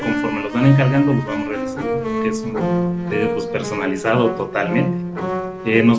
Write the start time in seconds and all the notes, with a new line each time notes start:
0.00 D4
0.49 D#4
1.27 D4
1.51 C4
1.80 A#3
2.03 A3
2.59 F3
3.10 A#3
3.61 G#3
4.13 F#3
4.64 F3
5.19 F#3
5.71 G#3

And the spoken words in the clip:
conforme los van encargando, los vamos realizando porque es un pedido pues personalizado totalmente. Eh, nos